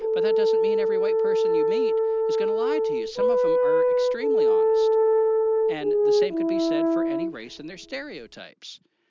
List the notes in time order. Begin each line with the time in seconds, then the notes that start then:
0.00 A4
3.15 B4
4.19 A4
5.80 G#4
6.29 E4